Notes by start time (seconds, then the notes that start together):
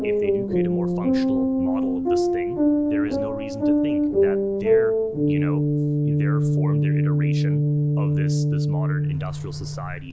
0.00 G#3
0.23 G3
0.52 F3
1.03 C4
2.05 F4
2.56 D4
3.10 C#4
3.59 D4
4.13 G3
4.63 A3
5.14 D3